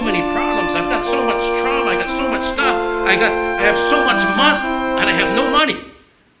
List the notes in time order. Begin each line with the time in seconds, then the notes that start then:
0.00 D4 F4 D5 A5
1.05 A#3 G5
2.03 C4 E4 C5
2.55 A3 F4 F5
3.07 G5
3.57 A#3 D5
4.08 G3 E4
4.33 D4
4.58 C4 E4 C5
5.13 A#4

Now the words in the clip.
many problems. I've got so much trauma. I got so much stuff. I got I have so much month and I have no money.